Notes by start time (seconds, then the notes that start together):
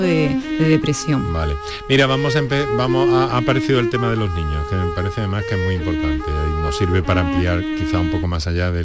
0.00 C4
0.43 D#4
0.81 G#4
2.07 A#4
2.49 G#4
2.86 F4
3.31 D#4
3.74 F4
3.93 G4
4.15 G#4
5.39 A#4
5.79 D#4
6.19 G#4
7.04 C#4
7.44 D#4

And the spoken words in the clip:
de, de depresión. Vale. Mira, vamos a vamos ha aparecido el tema de los niños, que me parece además que es muy importante y nos sirve para ampliar quizá un poco más allá de